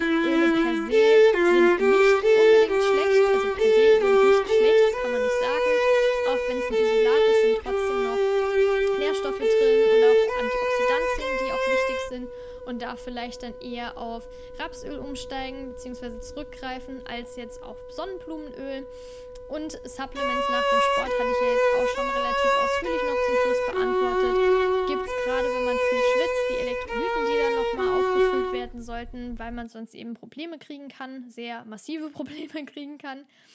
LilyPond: \new Staff \with { instrumentName = "violin" } { \time 4/4 \tempo 4 = 67 e'4 a'8 f'8 g'8 a'8 g'4 | a'8 g'8 a'8 b'2 a'8~ | a'8 g'2 a'4 b'8~ | b'8 c''4 b'2~ b'8~ |
b'1~ | b'2~ b'8 cis''4 b'8~ | b'8 cis''4 b'4 fis'4. | b'2 ais'4 fis'4 | }